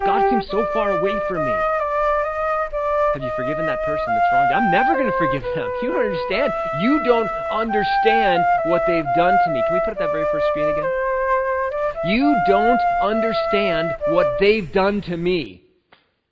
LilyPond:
\new Staff \with { instrumentName = "flute" } { \time 4/4 \tempo 4 = 133 g'4 d''2 dis''4 | d''4 dis''4 d''4 dis''4~ | dis''4 f''4 g''4 c''4 | b'2 e''2~ |
e''4 g''4. f''8 e''4 | f''4 e''4 d''2 | c''2 d''8 e''8 f''4~ | f''4 e''2 d''4 | }